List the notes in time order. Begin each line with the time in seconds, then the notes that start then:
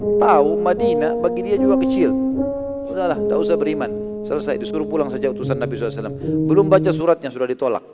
0.00 G#3
0.77 A#3
1.56 C4
2.36 C#4
3.13 G#3
5.42 C#3
6.23 D#3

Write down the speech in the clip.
tahu Madinah bagi dia juga kecil. Udahlah, tidak usah beriman. Selesai, disuruh pulang saja utusan Nabi SAW. Belum baca suratnya sudah ditolak.